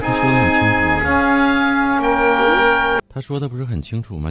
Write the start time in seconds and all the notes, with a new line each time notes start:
0.00 C4 D#4 G#4 G#5
1.02 C#4 F5
1.98 A#3 A#4 G5